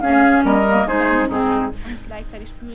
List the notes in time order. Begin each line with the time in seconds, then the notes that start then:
0.00 C#4 G#4 F5
0.43 G3 A#4 D#5
0.68 A#3
0.87 G#3 D#4 G#4 C5
1.28 G#2 C4 D#4 G#4